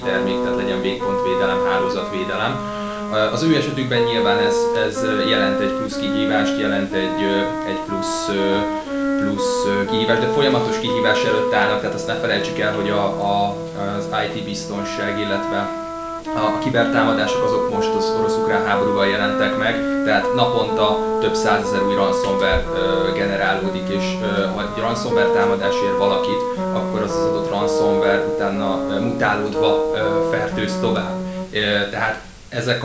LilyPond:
\new Staff \with { instrumentName = "bassoon" } { \time 4/4 \tempo 4 = 61 b,4 b4 gis2 | ais4 c'4 cis'4 dis'4 | e'8 dis'8 cis'8 b8 a4 b4 | e2. e'4~ |
e'8 dis'8 cis'8 b8 a4 b8 c'8 | cis'8 b8 a4 b4 e4 | fis4 gis8 ais8 b4 fis8 e8 | dis4 cis4 dis8 e8 fis4 | }